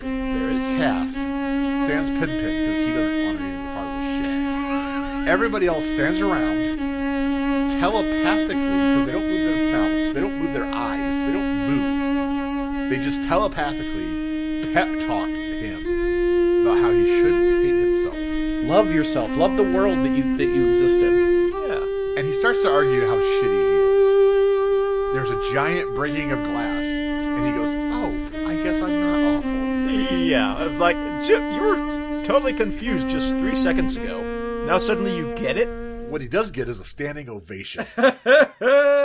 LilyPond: \new Staff \with { instrumentName = "viola" } { \time 4/4 \tempo 4 = 53 c'4 cis'4 dis'4 cis'4~ | cis'4 dis'4 cis'4 dis'8 cis'8 | dis'4 cis'2. | dis'2 f'2 |
dis'4 c'4 f'4 g'4~ | g'2. d'4~ | d'4 dis'8 d'8 c'4 d'4~ | d'4 c'4 ais2 | }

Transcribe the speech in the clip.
There is. cast stands Pen Pen because he doesn't want any of the part of this shit. Everybody else stands around telepathically because they don't move their mouths, they don't move their eyes, they don't move. They just telepathically pep talk him about how he shouldn't hate himself. Love yourself. Love the world that you that you exist in. Yeah. And he starts to argue how shitty he is. There's a giant breaking of glass, and he goes, Oh, I guess I'm not awful. Yeah. Like, you were totally confused just three seconds ago. Now suddenly you get it? What he does get is a standing ovation.